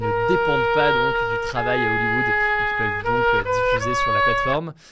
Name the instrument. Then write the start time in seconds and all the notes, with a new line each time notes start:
oboe
0.00 A#4
1.55 G#4
3.04 A#4
3.45 B4
3.79 C#5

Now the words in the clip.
ne dépendent pas donc du travail à Hollywood et qui peuvent donc diffuser sur la plateforme.